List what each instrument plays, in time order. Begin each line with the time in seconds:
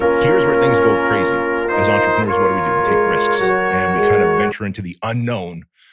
0.00 tuba A#3, trombone C#4, horn F4, trumpet A#4
1.68 trombone D#4, trumpet C5
2.26 trombone F4, horn A#4, trumpet C#5
2.83 tuba G#3
3.39 tuba F#3, trombone F#4
3.95 tuba G#3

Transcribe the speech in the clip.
here's where things go crazy. As entrepreneurs, what do we do? We take risks and we kind of venture into the unknown